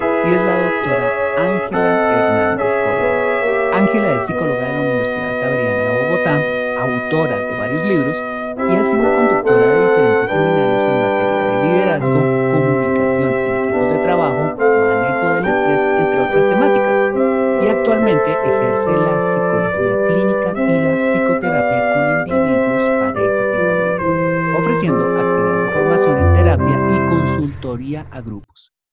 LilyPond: <<
  \new Staff \with { instrumentName = "trumpet" } { \time 4/4 \tempo 4 = 70 e''2 fis''4 e''4~ | e''4 dis''2.~ | dis''2 e''4 fis''4 | g''2 e''2~ |
e''4 f''4 g''2 | e''2 d''2 | e''4 f''4 e''4 d''4 | c''4 d''2 c''4 | }
  \new Staff \with { instrumentName = "horn" } { \time 4/4 b'4 cis''4 dis''4 cis''4~ | cis''4 b'2.~ | b'2 g'4 a'4 | b'2 g'2~ |
g'4 a'4 g'4 b'4 | c''2. b'4 | c''4 d''4 c''4 b'4 | c''8 ais'8 gis'4 g'8 f'8 e'4 | }
  \new Staff \with { instrumentName = "trombone" } { \time 4/4 gis'2 a'4 gis'4 | g'4 fis'2.~ | fis'2 e'8 d'8 c'4 | d'2 c'2 |
d'4 c'4 d'4 g'4~ | g'4 a'2 g'4~ | g'1~ | g'4 c'4 b4 g4 | }
  \new Staff \with { instrumentName = "tuba" } { \time 4/4 e'4 cis'4 c'4 cis'8 b8 | ais4 b2.~ | b2 c'8 b8 a4 | g2 c4 c'4 |
b4 a4 b4 g4 | c'8 b8 a8 g8 f4 g4 | c'4 b4 c'4 g8 f8 | e4 f4 g8 f,8 c4 | }
>>